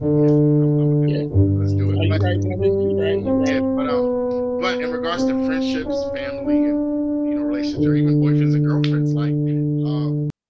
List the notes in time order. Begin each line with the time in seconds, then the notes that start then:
0.00 D3
1.32 G2
2.57 G3
3.24 C4
3.86 B3
5.16 C4
5.85 C#4
6.44 D4
7.76 D3